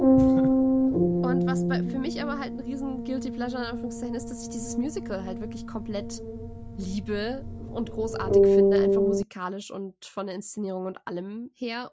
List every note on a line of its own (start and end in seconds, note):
0.00 0.92 C4
0.94 1.83 F3
1.83 8.30 A#3
8.30 9.22 G3